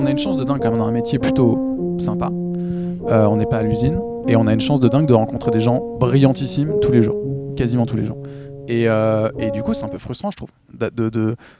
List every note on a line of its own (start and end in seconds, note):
0.00 0.24 D4
0.24 0.55 C4
0.59 1.19 A#3
1.20 1.77 C4
1.77 2.98 F3
3.03 4.23 A#3
4.23 4.83 C4
4.83 5.43 C#4
5.43 6.02 A#3
6.02 6.63 F#3
6.67 7.23 G#3
7.23 9.35 C#3
9.37 9.96 C#4